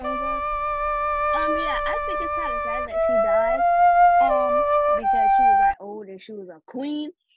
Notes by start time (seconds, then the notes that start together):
0.02 D5
2.89 E5
3.57 F5
4.28 D5
5.02 G5